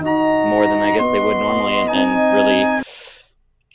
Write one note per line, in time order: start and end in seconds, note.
0.00 0.94 D#4
0.00 1.87 F#4
0.00 2.83 D#5
0.00 0.98 A#5
0.98 1.92 B3
0.98 1.87 C6
1.87 2.83 C4
1.87 2.81 D#4
1.87 2.81 G#5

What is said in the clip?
more than I guess they would normally, and, and really